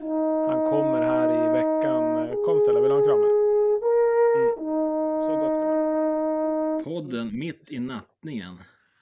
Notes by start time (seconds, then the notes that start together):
0.00 D#4
2.30 G#4
3.81 A#4
4.57 D#4